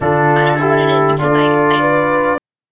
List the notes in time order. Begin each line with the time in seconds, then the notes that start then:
0.00 D3 D4 F4 A4
0.59 E4 G4
1.18 D4 F4 A4 D5
1.80 B4